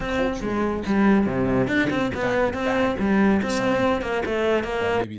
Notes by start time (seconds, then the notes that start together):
0.00 C4
0.41 G#3
0.86 G3
1.26 C3
1.67 D4
1.90 C4
2.14 B3
2.53 C4
2.99 G3
3.42 C4
4.01 A#3
4.25 A3
4.63 A#3